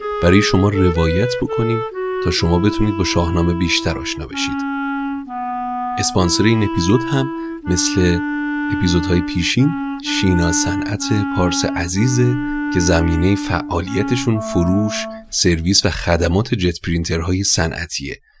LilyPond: \new Staff \with { instrumentName = "clarinet" } { \time 4/4 \tempo 4 = 126 gis'4. a'8 b'4 a'4 | fis'4 e'2.~ | e'4 cis'2 b4~ | b4 e'2. |
d'1 | cis'4 d'2 cis'4~ | cis'4 d'2.~ | d'4 cis'4 a2 | }